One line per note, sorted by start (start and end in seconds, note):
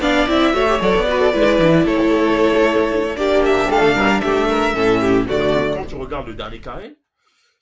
0.00 0.26 B3
0.00 0.27 D4
0.00 0.53 D5
0.00 0.27 F5
0.27 0.53 C4
0.27 0.54 E4
0.27 0.81 E5
0.53 0.79 A3
0.53 0.67 F#4
0.53 1.06 C#5
0.68 0.80 G4
0.80 0.94 F#3
0.80 1.06 A4
0.80 1.87 D5
0.96 1.34 B3
1.08 1.33 F#4
1.08 1.19 B4
1.19 1.32 A4
1.32 1.59 G#3
1.32 3.16 E4
1.32 1.85 B4
1.59 1.85 E3
1.85 3.16 A3
1.85 3.16 A4
1.85 3.16 C#5
3.16 3.68 A#3
3.16 4.74 D4
3.16 3.70 G4
3.16 3.42 D5
3.45 3.71 E5
3.70 3.95 A3
3.70 3.95 A4
3.70 4.21 F5
3.95 4.21 G3
3.95 4.21 A#4
4.21 4.73 A3
4.21 4.48 G4
4.21 5.26 E5
4.48 4.75 A#4
4.73 5.26 A2
4.73 5.27 C#4
4.73 5.01 A4
5.01 5.27 G4
5.27 5.83 D3
5.27 5.80 A3
5.27 5.80 F#4
5.27 5.81 D5